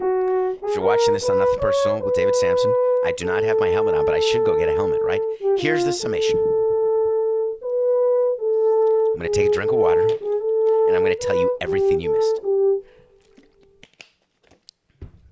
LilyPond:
\new Staff \with { instrumentName = "horn" } { \time 4/4 \tempo 4 = 150 fis'4. gis'8 ais'4 b'4 | cis''4 b'2. | a'1~ | a'4. g'8 f'4 a'4~ |
a'2. b'4~ | b'4 a'2 gis'4 | a'4. gis'8 a'2 | b'4 g'4 a'4 g'4 | }